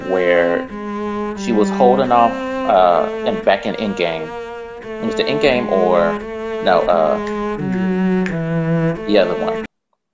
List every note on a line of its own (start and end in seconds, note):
0.00 0.68 C4
0.70 1.35 G#3
1.35 2.04 G3
2.06 2.75 C4
2.75 3.44 A3
3.44 4.82 A#3
4.83 5.52 A3
5.53 6.21 G#3
6.21 6.90 A3
6.90 7.59 G#3
7.59 8.28 F#3
8.30 8.96 E3
8.96 9.65 A3